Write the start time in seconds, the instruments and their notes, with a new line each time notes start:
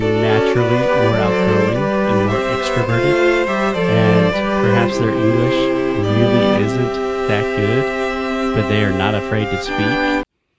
0.00 cello D4, viola F#4, violin A4 D5
0.28 cello C#4
0.56 cello B3, violin B4
0.87 viola G4
1.11 cello F#3, viola A4
1.20 violin C5
1.73 cello G3, viola G4, violin B4
2.27 cello C4, violin C5 E5
2.60 cello B3
2.88 cello A3, viola F4, violin F5
3.46 cello G3, viola G4, violin E5
3.73 cello F3, viola A4, violin D5
4.31 cello G3, viola G4, violin B4
4.62 violin C5
4.76 viola F4
4.89 cello C3, viola E4, violin G4
6.03 cello G3, viola B3, violin D5
6.62 cello C4, viola C4, violin E5
9.39 violin F5
9.64 cello B3, viola D4, violin G5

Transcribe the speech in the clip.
naturally more outgoing and more extroverted, and perhaps their English really isn't that good, but they are not afraid to speak